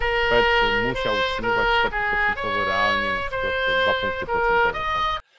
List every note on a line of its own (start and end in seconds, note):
0.00 0.94 A#4
0.94 1.41 C5
1.42 1.89 A#4
1.91 2.36 G#4
2.36 3.30 C#5
3.31 4.25 C5
4.27 4.73 A#4
4.73 5.20 D#5